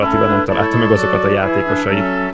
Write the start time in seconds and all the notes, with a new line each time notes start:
0.00 A2 C#4 E4 A4
0.24 D4 B4
0.46 A3 E4 A4 C#5
0.70 G#3
0.93 F#3 F#4 D5
1.39 E3 E4 G#4 E5
1.64 D4
1.87 F#3 C#4 A4